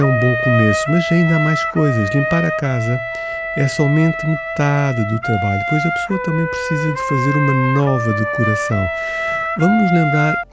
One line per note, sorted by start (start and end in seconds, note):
0.00 0.85 D#5
0.85 1.72 E5
1.75 2.62 D#5
2.63 5.22 E5
5.22 6.09 F5
6.09 6.94 B4
6.94 7.81 C5
7.85 8.71 D5
8.71 9.58 E5
9.59 10.43 F5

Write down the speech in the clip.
é um bom começo, mas ainda há mais coisas. Limpar a casa é somente metade do trabalho, pois a pessoa também precisa de fazer uma nova decoração. Vamos nos lembrar